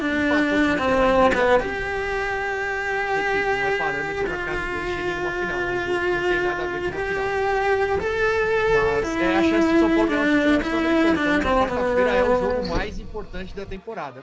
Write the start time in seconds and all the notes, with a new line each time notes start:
0.00 D4
0.78 C4
1.34 B3
1.60 G4
4.26 F4
6.92 G4
7.99 A4
9.03 E4
10.08 D4
10.62 E4
11.16 D4
11.43 C4
11.68 B3